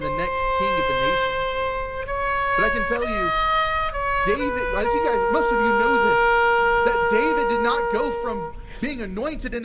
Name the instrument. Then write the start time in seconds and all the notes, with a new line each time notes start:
oboe
0.00 C5
2.06 C#5
3.00 D#5
3.92 C#5
4.38 B4
4.83 A#4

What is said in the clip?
the next king of the nation. But I can tell you, David, as you guys, most of you know this, that David did not go from being anointed and